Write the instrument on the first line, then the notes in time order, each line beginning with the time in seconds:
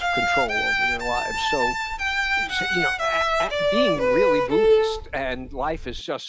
violin
0.00 F5
0.48 G5
0.99 A5
1.98 G5
2.49 F#5
2.98 E5
3.50 D5
3.98 B4
4.49 A4